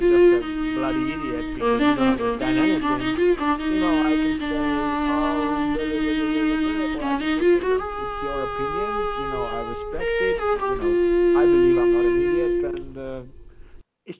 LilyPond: \new Staff \with { instrumentName = "viola" } { \time 4/4 \tempo 4 = 150 f'4 dis'2. | ais8 d'8 c'8 ais8 dis'4 d'8 dis'8 | f'8 d'8 dis'2 d'4~ | d'2~ d'8 dis'4.~ |
dis'4. cis'8 dis'8 f'8 fis'8 gis'8~ | gis'1~ | gis'4 ais'4 gis'8 g'8 f'4~ | f'1 | }